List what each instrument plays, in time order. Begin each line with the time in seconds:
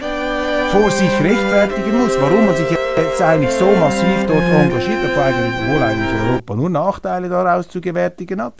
0.00 cello B3, viola D4, violin D5 G5
0.82 cello G3, viola G4, violin C5
1.28 violin B4 F5
1.69 cello C4, violin C5 E5
2.56 cello A#3
3.41 cello A3, viola C4, violin F5
3.85 cello G3
4.27 cello F3, viola F4, violin G#5
4.70 cello C4, violin G5
5.57 cello C3, viola E4
5.98 violin A#4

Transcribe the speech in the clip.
vor sich rechtfertigen muss, warum man sich jetzt eigentlich so massiv dort engagiert, obwohl eigentlich, obwohl eigentlich Europa nur Nachteile daraus zu gewärtigen hat.